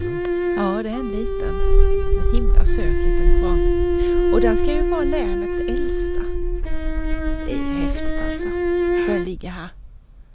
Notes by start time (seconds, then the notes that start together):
0.00 F4
0.92 G4
2.65 F4
6.65 D#4
7.50 C#4
7.95 D#4
8.38 F4